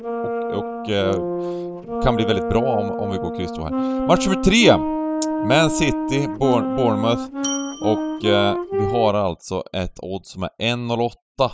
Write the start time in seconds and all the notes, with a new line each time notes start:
0.00 A#3
0.93 F3
1.83 A#3
3.64 C4
4.55 D#4
6.37 C4
7.28 C#4
7.77 D#4
8.19 F4
8.67 G4